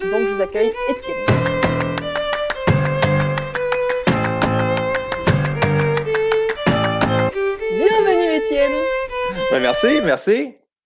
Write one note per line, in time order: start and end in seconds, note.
0.00 0.50 G4
0.54 0.74 A4
0.74 0.99 B4
1.02 2.01 C5
2.01 2.51 D5
2.54 3.53 C5
3.53 4.03 B4
4.03 5.53 C5
5.53 6.04 A#4
6.04 6.55 A4
6.55 7.06 D5
7.07 7.32 C5
7.33 7.58 G4
7.59 8.58 A4
8.58 9.08 C5
9.08 9.34 B4
9.34 9.57 C5
9.57 10.07 D5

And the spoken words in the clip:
Donc, je vous accueille Étienne. Bienvenue Étienne. Ben, merci, merci.